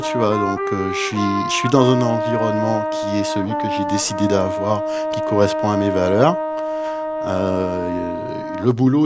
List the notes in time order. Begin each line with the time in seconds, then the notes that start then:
0.00 D#4
0.30 F4
0.56 G4
1.15 F4
1.75 D#4
3.47 D4
4.05 D#4